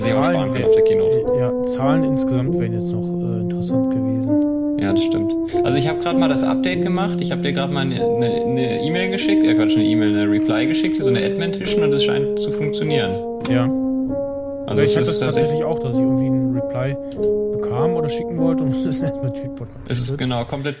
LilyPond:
\new Staff \with { instrumentName = "tuba" } { \time 4/4 \tempo 4 = 98 c'4 a4 b4 c'4 | f2 c'4 d'4 | e'4 f'4 c'4 f4~ | f4 ais2 dis'4~ |
dis'2 g4 gis4~ | gis4 ais4 c'4 cis'4 | gis4 ais4 c'4 cis'4 | gis4 ais4 c'4 cis'4 | }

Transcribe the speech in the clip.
sie auch sparen können auf der Keynote. Äh, Ja, Zahlen insgesamt wären jetzt noch äh, interessant gewesen. Ja, das stimmt. Also ich habe gerade mal das Update gemacht. Ich habe dir gerade mal eine eine E-Mail geschickt, äh Quatsch, eine E-Mail, eine Reply geschickt, so eine Admin-Tischen und es scheint zu funktionieren. Ja. Also ich es hatte das tatsächlich auch, dass ich irgendwie einen Reply bekam oder schicken wollte und das ist erstmal Tweetbot Es abgestürzt. ist genau komplett